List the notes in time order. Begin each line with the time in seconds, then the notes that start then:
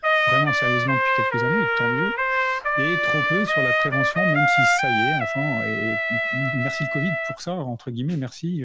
0.03 D#5
0.45 D5
0.88 C5
1.31 A#4
2.17 C5
2.64 D5
3.46 D#5
3.91 D5
4.14 D#5
4.35 F5
4.78 G5
5.20 E5